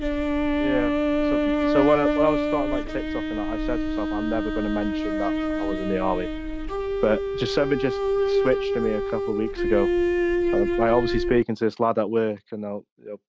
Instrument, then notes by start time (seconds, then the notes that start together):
viola
0.00 D4
2.87 D#4
6.68 G4
9.56 F4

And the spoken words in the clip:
yeah. So so when I, when I was starting like TikTok and that, I said to myself, I'm never going to mention that I was in the army. But just something just switched to me a couple of weeks ago. Um, like obviously speaking to this lad at work, and I'll, you